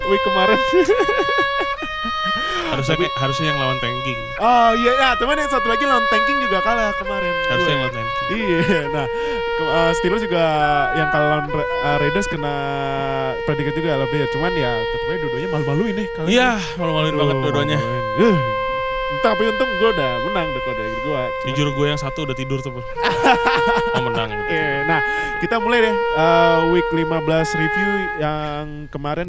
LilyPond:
\new Staff \with { instrumentName = "oboe" } { \time 4/4 \tempo 4 = 68 c''4 cis''4 dis''4 cis''4~ | cis''4 dis''4 cis''2 | c''4 cis''8 b'8 ais'2 | fis'4 b'4 ais'2~ |
ais'2. c''4~ | c''1~ | c''2 ais'4. gis'8~ | gis'4 ais'2 gis'4 | }